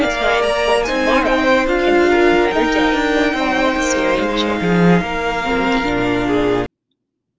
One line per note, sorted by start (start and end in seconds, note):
0.00 0.88 A#3
0.00 0.85 A#4
0.00 0.85 D5
0.00 0.42 F5
0.42 0.82 A#5
0.82 1.67 D#4
0.82 2.09 C5
0.82 1.24 G#5
0.89 1.66 C4
1.25 1.66 G5
1.66 2.50 D4
1.66 2.50 F4
1.66 2.50 F5
2.09 3.33 A#4
2.50 5.41 D#4
2.50 2.93 D#4
2.50 4.16 G5
2.93 3.34 D4
3.33 3.75 C4
3.33 4.58 C5
3.76 4.18 A#3
4.17 4.60 G#3
4.17 6.66 F5
4.61 5.01 F3
4.61 5.03 G#4
5.01 5.84 A#3
5.01 6.26 A#4
5.43 5.83 C4
5.83 6.66 A#2
5.83 6.66 D4
6.26 6.66 G#4